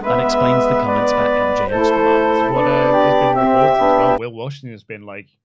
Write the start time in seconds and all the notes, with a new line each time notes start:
0.00 G#3 B3 B4 E5
0.86 D5
1.66 E4 A4 C5
1.73 A3
2.51 B3 D4 D5
2.92 G4
3.33 C4 E5
3.76 B3 D4